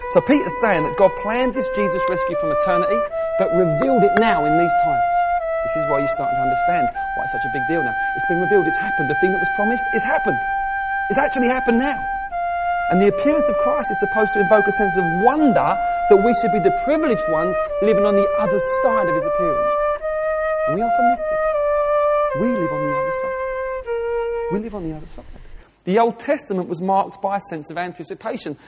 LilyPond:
\new Staff \with { instrumentName = "flute" } { \time 4/4 \tempo 4 = 78 b'2 c''4 d''4 | e''4 f''2 e''4 | f''4 g''2.~ | g''1 |
f''4 d''4 g''2 | f''2 dis''4 d''4 | c''4 d''4 dis''4 f''8 dis''8 | d''4 c''2 ais'4 | }